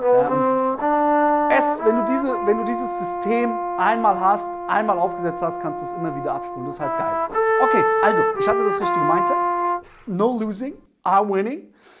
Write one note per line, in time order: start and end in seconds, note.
0.00 0.25 B3
0.28 0.78 C4
0.80 1.78 D4
1.78 2.26 E4
2.26 6.79 F4
6.79 7.29 E4
7.34 8.35 A4
8.35 8.81 G4
8.81 9.82 F4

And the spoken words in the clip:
Ja, und es, wenn du, diese, wenn du dieses System einmal hast, einmal aufgesetzt hast, kannst du es immer wieder abspulen. Das ist halt geil. Okay, also, ich hatte das richtige Mindset. No losing, I'm winning.